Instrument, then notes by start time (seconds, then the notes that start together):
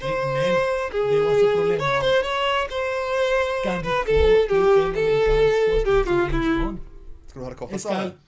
violin
0.00 C5
0.91 G#4
1.79 C#5
2.01 C5
2.22 C#5
2.70 C5
3.83 B4
4.06 A4
4.48 G4
4.94 A4
5.85 G4
6.06 F4
6.32 E4